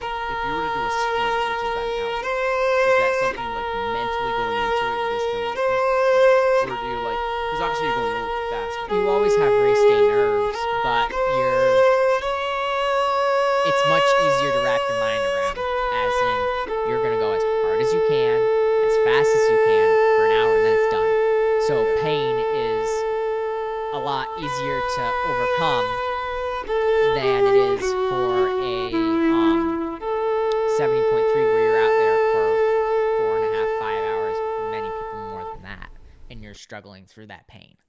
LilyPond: \new Staff \with { instrumentName = "violin" } { \time 4/4 \tempo 4 = 54 ais'2 c''4 ais'4~ | ais'4 c''4 ais'2 | gis'4. ais'8 c''4 cis''4~ | cis''2 b'4 a'4~ |
a'1~ | a'2 b'2 | a'8 g'8 fis'4 e'4 a'4~ | a'1 | }